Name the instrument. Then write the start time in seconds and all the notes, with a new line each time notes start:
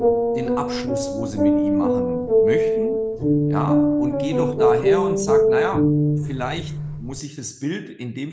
tuba
0.00 A#3
0.45 B3
0.87 C#4
1.37 D4
1.83 B3
2.27 A3
3.21 D3
3.66 D4
4.10 C#4
4.31 B3
4.57 A3
4.82 G3
5.26 A3
5.73 D3